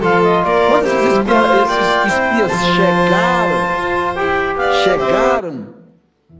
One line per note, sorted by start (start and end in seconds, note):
0.00 0.43 F3
0.00 0.83 F4
0.00 0.41 A4
0.00 0.23 F5
0.23 0.43 D#5
0.43 1.06 A#3
0.43 0.83 A#4
0.43 0.82 D5
0.82 1.25 E4
0.82 1.25 G4
0.82 1.23 C5
1.09 1.26 G3
1.26 1.66 A3
1.26 2.08 F4
1.26 1.67 C5
1.26 1.67 F5
1.66 2.07 A#3
1.66 2.09 D5
1.66 2.47 G5
2.07 2.49 C4
2.07 2.49 E4
2.07 4.57 C5
2.47 3.74 F3
2.47 4.15 F4
2.47 4.13 A5
3.74 4.15 F4
4.14 4.55 E4
4.14 5.39 G4
4.14 4.55 G5
4.55 4.97 B3
4.55 4.97 D5
4.55 4.97 F5
4.97 5.39 C4
4.97 5.39 C5
4.97 5.39 E5